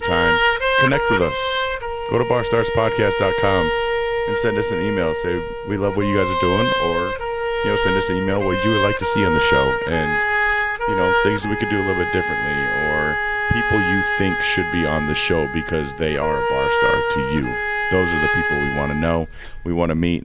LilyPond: \new Staff \with { instrumentName = "oboe" } { \time 4/4 \tempo 4 = 100 ais'4 c''8 ais'8 c''4 ais'4~ | ais'1~ | ais'2 c''2 | ais'2 c''4 ais'4~ |
ais'8 gis'4. ais'4 gis'4~ | gis'1~ | gis'2. ais'4~ | ais'4 gis'2. | }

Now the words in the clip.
time. Connect with us. Go to barstarspodcast.com and send us an email. Say, we love what you guys are doing, or, you know, send us an email what you would like to see on the show and, you know, things that we could do a little bit differently, or people you think should be on the show because they are a bar star to you. Those are the people we want to know, we want to meet,